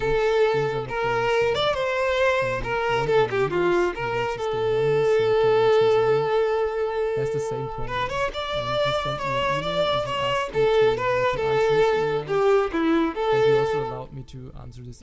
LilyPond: \new Staff \with { instrumentName = "violin" } { \time 4/4 \tempo 4 = 137 a'2 ais'4. d''8 | c''2 ais'4 a'8 g'8 | f'4 ais'4 a'2~ | a'1~ |
a'2 b'8 cis''8 d''4~ | d''4 cis''4 d''4 cis''4 | a'4 b'4 a'2 | g'4 e'4 a'2 | }